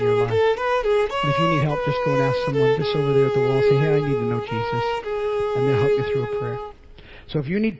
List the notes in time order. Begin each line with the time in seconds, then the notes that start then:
0.00 G#4
0.30 A4
0.57 B4
0.83 G#4
1.09 C#5
1.69 B4
2.52 A4
2.80 G#4
4.47 A#4
5.03 G#4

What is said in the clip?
your life. And if you need help, just go and ask someone just over there at the wall. Say, hey, I need to know Jesus. And they'll help you through a prayer. So if you need